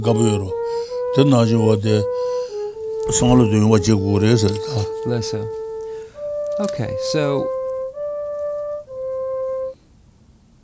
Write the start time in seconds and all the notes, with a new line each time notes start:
0.01 G#4
0.47 A#4
0.88 B4
1.37 A#4
1.83 B4
2.49 G#4
2.72 A4
3.64 G#4
3.86 A4
6.13 D5
6.82 C5
7.93 D5
8.87 C5